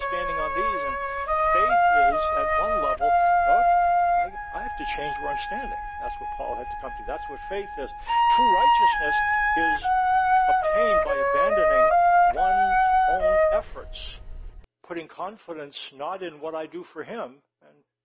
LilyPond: \new Staff \with { instrumentName = "flute" } { \time 4/4 \tempo 4 = 141 cis''2. dis''4 | f''4 dis''2 f''4~ | f''2 gis''2~ | gis''1~ |
gis''2. ais''4~ | ais''4 gis''2 fis''4~ | fis''4 dis''4 cis''4 dis''4 | f''4 fis''2 dis''4 | }